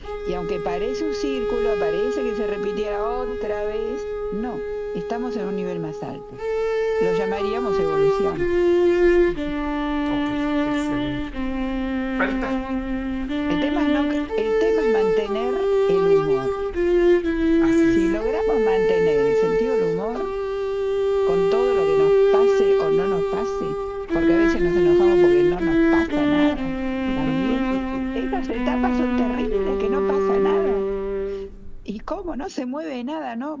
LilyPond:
\new Staff \with { instrumentName = "viola" } { \time 4/4 \tempo 4 = 61 gis'1~ | gis'2~ gis'8 a'4 g'8~ | g'8 f'4 d'2 c'8~ | c'4. d'4 a'4 g'8~ |
g'4 f'8 e'4 a'4.~ | a'8 g'2.~ g'8~ | g'8 e'8 f'4 e'8 d'8 c'4~ | c'4 b4 g2 | }